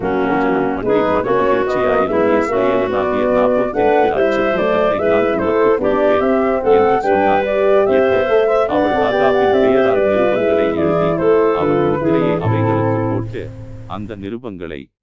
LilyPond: <<
  \new Staff \with { instrumentName = "flute" } { \time 4/4 \tempo 4 = 145 fis'2 b'4 cis''4 | dis''4 e''2 d''4~ | d''4 fis''4 e''4 d''4 | e''4 c''4 d''4 e''4 |
fis''4 g''4 d''4 e''4~ | e''4 fis''4 g''8 fis''8 e''4 | d''4 e''4 d''4 c''4 | b'2 a'2 | }
  \new Staff \with { instrumentName = "clarinet" } { \time 4/4 cis'2 gis'4 fis'4~ | fis'4 e'4 fis'2~ | fis'4 b'4 c''2 | b'4 a'4 g'2 |
a'4 b'2 c''4~ | c''8 e''8 d''2~ d''8 c''8 | b'2 gis'4 a'4~ | a'4 gis'4 e'2 | }
  \new Staff \with { instrumentName = "horn" } { \time 4/4 ais2 dis'4 cis'4 | b8 ais8 b4 cis'4 b4~ | b4 d'4 e'4 a4 | e'2 d'4 c'4~ |
c'4 d'4 g'2 | a'8 c''8 b'8 a'8 g'2~ | g'8 f'8 e'2. | f'4 e'8 d'8 c'2 | }
  \new Staff \with { instrumentName = "tuba" } { \time 4/4 fis2 gis4 ais4 | b4 gis4 ais4 b4~ | b4 a4 g4 fis4 | gis4 a4 b4 c'4 |
a4 g2 c'8 b8 | a4 d'8 c'8 b4 c'4 | g4 gis4 e4 a4 | d4 e4 a,2 | }
>>